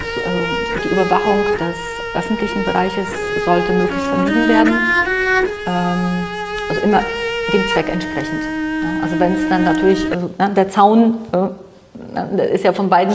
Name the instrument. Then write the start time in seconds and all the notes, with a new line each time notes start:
cello
0.00 A#4
0.78 G#4
1.56 A#4
3.14 G#4
3.89 C#4
4.28 D#4
4.69 F4
5.05 F#4
5.45 G#4
6.99 A#4
7.78 D#4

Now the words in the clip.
also die Überwachung des öffentlichen Bereiches sollte möglichst vermieden werden. Ähm, also immer dem Zweck entsprechend. Ja, also wenn es dann natürlich, also, na, der Zaun äh, ist ja von beiden